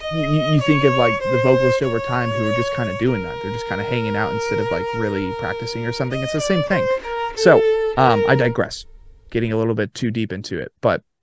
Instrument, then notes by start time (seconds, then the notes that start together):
violin
0.00 D#5
0.60 C#5
1.20 C5
1.82 C#5
3.06 A#4
6.10 D#5
6.40 D5
6.69 C5
7.03 A#4
7.36 A4
7.95 A#4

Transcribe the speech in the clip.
you, you think of like the vocalists over time who are just kind of doing that. They're just kind of hanging out instead of like really practicing or something. It's the same thing. So um i digress getting a little bit too deep into it but